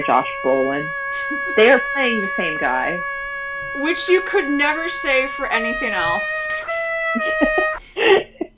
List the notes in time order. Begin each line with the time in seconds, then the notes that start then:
0.00 C#5
5.52 D#5
6.67 E5
7.18 D#5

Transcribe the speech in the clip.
Josh Brolin. they are playing the same guy. Which you could never say for anything else.